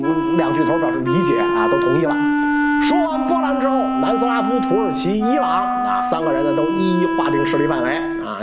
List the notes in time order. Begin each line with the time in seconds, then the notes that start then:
0.00 E4
1.03 F4
2.04 D4
3.09 C4
5.18 B3
6.19 E4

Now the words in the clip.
两巨头表示理解啊，都同意了。”说完波兰之后，南斯拉夫、土耳其、伊朗啊，三个人呢都一一划定势力范围啊。